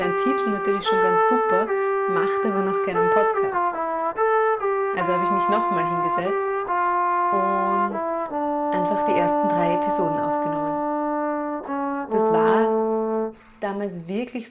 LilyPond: \new Staff \with { instrumentName = "trombone" } { \time 4/4 \tempo 4 = 144 g'2 a'2 | g'2. a'4 | g'8 f'8 e'4 a'4 g'4 | f'2. g'4 |
f'2. e'4 | d'1~ | d'1 | cis'4 a2. | }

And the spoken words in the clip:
ein Titel natürlich schon ganz super, macht aber noch keinen Podcast. Also habe ich mich nochmal hingesetzt und einfach die ersten drei Episoden aufgenommen. Das war damals wirklich